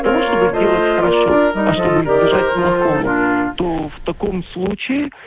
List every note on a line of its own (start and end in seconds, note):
0.00 0.26 C4
0.00 0.52 F4
0.00 0.50 A#4
0.00 0.53 C#5
0.26 0.51 A#3
0.51 1.01 A3
0.51 1.52 F4
0.51 1.02 C5
0.51 1.01 D#5
1.01 1.28 A#3
1.01 1.77 A#4
1.01 1.51 D5
1.29 1.54 D4
1.53 1.75 G3
1.53 1.78 D#4
1.53 2.04 D#5
1.75 2.00 F3
1.75 2.03 F4
1.75 2.02 A4
2.04 2.54 D#3
2.04 2.52 G4
2.04 2.79 A#4
2.04 2.30 D5
2.30 3.02 C5
2.52 3.02 F3
2.52 2.90 F4
2.79 3.04 A4
2.90 3.03 D#4
3.02 3.52 A#2
3.02 3.54 D4
3.02 3.55 F4
3.02 3.52 A#4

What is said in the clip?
того, чтобы сделать хорошо, а чтобы избежать плохого, то в таком случае